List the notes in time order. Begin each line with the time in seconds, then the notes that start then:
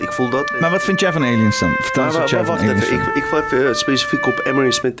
0.00 D5
1.19 C5
2.10 A#4
2.42 A4
3.64 D5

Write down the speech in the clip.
Ik voel dat. maar wat vind jij van aliens dan? Vertel Maar eens van wacht even, ik, ik wil even eh, specifiek op Emery Smith